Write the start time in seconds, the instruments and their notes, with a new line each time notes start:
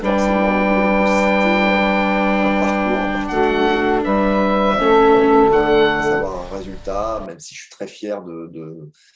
0.00 bassoon G3, viola D4, saxophone B4, oboe G5
3.27 bassoon A3, saxophone F#4, oboe F#5
4.03 bassoon G3, saxophone B4, oboe E5
4.77 bassoon A3, viola C#4, saxophone A4
5.49 bassoon D3, viola A3, oboe F#5